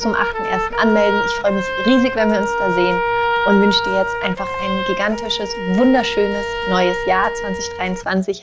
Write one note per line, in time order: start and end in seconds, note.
0.00 0.33 A#4
0.33 0.70 A4
0.71 1.44 A#4
1.45 2.18 C5
2.18 4.36 A#4
4.36 5.09 C5
5.11 8.03 A#4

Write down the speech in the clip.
zum 8.1. anmelden. Ich freue mich riesig, wenn wir uns da sehen und wünsche dir jetzt einfach ein gigantisches, wunderschönes neues Jahr. 2023